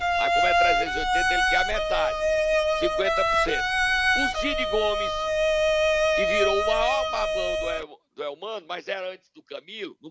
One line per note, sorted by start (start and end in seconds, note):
0.00 0.85 F5
0.85 1.72 F#5
1.74 3.04 D#5
3.04 3.47 E5
3.47 4.34 F#5
4.34 7.82 D#5